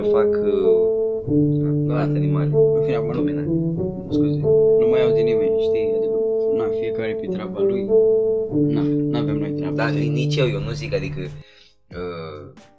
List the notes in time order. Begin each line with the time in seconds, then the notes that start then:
0.00 G#3
0.61 A3
1.27 D3
2.52 A3
3.14 D3
3.45 E3
3.77 F#3
4.10 D3
4.43 A3
7.26 F#3
7.57 G3
7.87 A3
8.51 D3